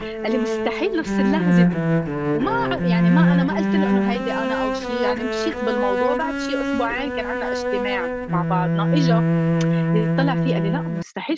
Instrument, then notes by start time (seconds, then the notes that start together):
cello
0.00 A3
1.06 G3
1.38 F3
1.73 E3
2.06 D3
2.43 C3
2.79 F3
3.47 G3
4.13 C4
4.82 B3
5.17 A3
5.53 B3
6.20 C#4
6.92 B3
8.28 E3